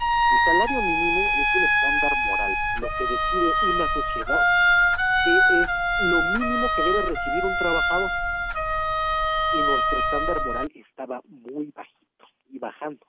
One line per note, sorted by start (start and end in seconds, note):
0.00 0.67 A#5
0.67 2.81 G#5
2.82 4.25 D#5
4.26 4.97 F5
4.97 5.67 F#5
5.67 6.39 F5
6.40 7.11 D#5
7.14 8.55 F5
8.55 10.67 D#5